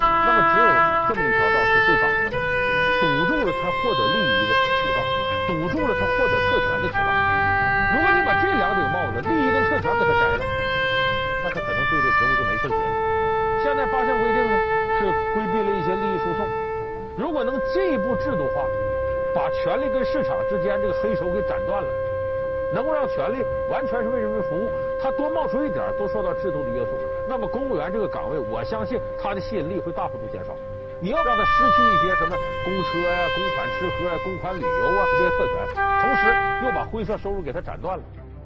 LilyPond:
\new Staff \with { instrumentName = "oboe" } { \time 4/4 \tempo 4 = 52 e'4 a'4 b'4 c''4~ | c''4 b'4 g'2 | a'8 ais'8 c''4 d''4 a'4~ | a'2. c''4~ |
c''1~ | c''1~ | c''2. d''4 | c''2 b'4 g'4 | }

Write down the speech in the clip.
那么只有这么一条道是最把握的，堵住了他获得利益的渠道，堵住了他获得特权的渠道。如果你把这两顶帽子，利益跟特权给他摘了，那他可能对这职务就没兴趣了。现在八项规定呢，是规避了一些利益输送。如果能进一步制度化，把权力跟市场之间这个黑手给斩断了。能够让权力完全是为人民服务，他多冒出一点都受到制度的约束。那么公务员这个岗位，我相信他的吸引力会大幅度减少。你要让他失去一些什么公车呀、公款吃喝呀、公款旅游啊这些特权，同时又把灰色收入给他斩断了，